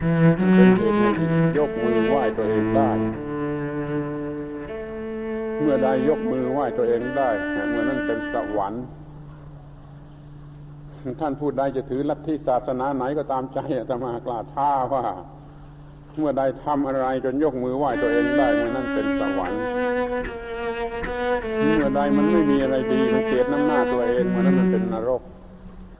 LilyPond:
\new Staff \with { instrumentName = "cello" } { \time 4/4 \tempo 4 = 77 e8 fis8 gis8 e8 a4 a,4 | d2 a2~ | a4 d'2 d4~ | d1~ |
d1~ | d2. d'4 | cis'4 b4 ais4 b8 a8 | gis4 a4 b4 fis4 | }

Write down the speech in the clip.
เป็นเหตุให้ยกมือไหว้ตัวเองได้เมื่อใดยกมือไหว้ตัวเองได้เมื่อนั้นเป็นสวรรค์ท่านพูดได้จะถือลัทธิศาสนาไหนก็ตามใจจะมากล่าท่าว่าเมื่อใดทำอะไรจนยกมือไหว้ตัวเองได้ เมื่อนั้นเป็นสวรรค์เมื่อใดมันไม่มีอะไรดี มันเกลียดน้ำหน้าตัวเอง เมื่อนั้นมันเป็นนรก